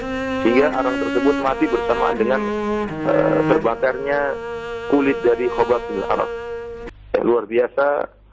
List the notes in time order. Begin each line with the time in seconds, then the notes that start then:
0.00 C4
0.74 C#4
1.47 A#3
2.16 G#3
2.89 D#3
3.61 A#3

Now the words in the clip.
Sehingga arang tersebut mati bersamaan dengan uh, terbakarnya kulit dari Khabab bin Al-Arab. Yang luar biasa